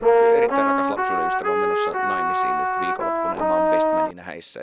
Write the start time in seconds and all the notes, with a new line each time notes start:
0.01 A#3
0.49 C#4
0.96 F#4
1.44 G#4
1.93 F#4
2.99 E4
3.39 D#4